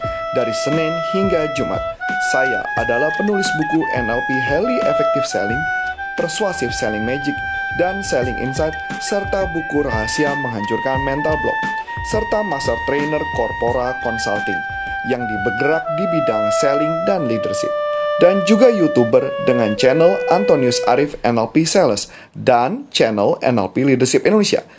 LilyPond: \new Staff \with { instrumentName = "clarinet" } { \time 4/4 \tempo 4 = 91 e''2. fis''4 | gis''4 fis''8 gis''16 a''16 gis''4 e''4 | fis''4 g''2.~ | g''2. a''4 |
ais''4 a''4 ais''2~ | ais''4 g''2 fis''4 | e''2 d''2~ | d''4 cis''4 b'2 | }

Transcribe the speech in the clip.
dari Senin hingga Jumat. Saya adalah penulis buku NLP Highly Effective Selling, Persuasive Selling Magic, dan Selling Insight, serta buku Rahasia Menghancurkan Mental Block, serta Master Trainer Corpora Consulting– yang bergerak di bidang selling dan leadership. Dan juga YouTuber dengan channel Antonius Arif NLP Sales dan channel NLP Leadership Indonesia.